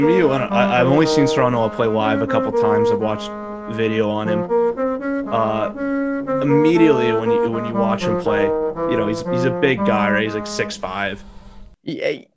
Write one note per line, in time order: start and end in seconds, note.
0.00 0.22 A#3
0.22 0.47 G#3
0.48 0.73 G3
0.75 1.00 F3
1.00 1.49 D#3
1.49 1.99 G#3
1.99 2.24 C#4
2.27 2.51 C4
2.51 2.98 A#3
2.98 4.23 G#3
4.23 4.47 F3
4.47 4.72 A#3
4.76 4.98 C4
4.98 5.23 C#4
5.25 5.73 G#3
5.73 6.23 C#4
6.26 6.47 C4
6.47 6.72 A#3
6.73 7.23 A3
7.24 7.49 A#3
7.51 7.72 G#3
7.72 7.97 G3
8.00 8.23 F3
8.23 8.73 D#3
8.74 9.24 E3
9.24 9.74 F3
9.76 10.23 G3
10.23 10.73 G#3